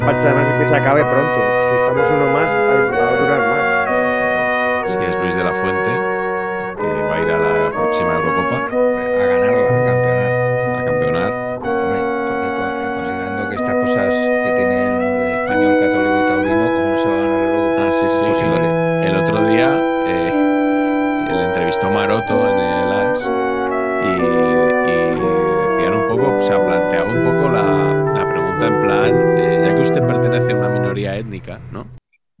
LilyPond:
<<
  \new Staff \with { instrumentName = "trumpet" } { \time 4/4 \tempo 4 = 62 b'4 dis''4 f''4 fis''8 f''8 | dis''4 cis''2 b'4 | cis''4 dis''2. | fis''2 dis''4. e''8 |
fis''4 gis''2. | g''1 | fis''8 e''8 d''4 cis''4 b'4~ | b'4 a'4 g'4 fis'4 | }
  \new Staff \with { instrumentName = "horn" } { \time 4/4 fis'4 b'2 cis''4~ | cis''8 b'8 ais'2 gis'4 | fis'1~ | fis'1 |
b'1~ | b'2 ais'4 b'4 | fis'2~ fis'8 e'8 d'4 | g'4. fis'4 e'4 dis'8 | }
  \new Staff \with { instrumentName = "trombone" } { \time 4/4 dis'4 fis'4 gis'4 fis'4~ | fis'2. dis'8 e'8 | dis'8 cis'8 b2. | cis'2 b2~ |
b8 fis'8 e'2.~ | e'2. d'4 | cis'4 b4 ais4 b4 | e'4. b2~ b8 | }
  \new Staff \with { instrumentName = "tuba" } { \time 4/4 b,4 b4 ais8 gis8 ais4 | b4 fis2 gis4 | ais4 b4 b,4 b4 | ais2 b2 |
dis'4 e'2 e4 | e'4 d'4 cis'4 b4 | ais4 b4 fis4 g8 fis8 | e8 d8 cis8 dis8 e4 b,4 | }
>>